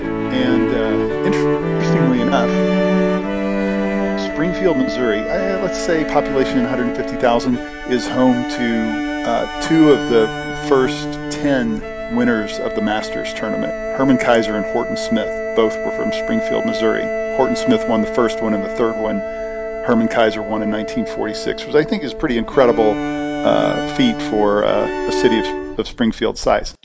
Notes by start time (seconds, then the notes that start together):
0.00 A2 C#4 E4 A4
1.08 D3 D4 F#4
1.60 E3 G4
2.16 F#3 A4 D5
3.22 G3 B4 E5
4.28 A3 A4
5.36 C#4
7.50 D4 F#5
9.65 D3
11.79 A3 C#4 E5
22.52 D3 D4 F#5
24.66 D4 F#4 A5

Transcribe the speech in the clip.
And uh, interestingly enough, Springfield, Missouri, uh, let's say population 150,000, is home to uh, two of the first 10 winners of the Masters tournament. Herman Kaiser and Horton Smith, both were from Springfield, Missouri. Horton Smith won the first one and the third one Herman Kaiser won in 1946, which I think is pretty incredible uh, feat for uh, a city of, of Springfield size.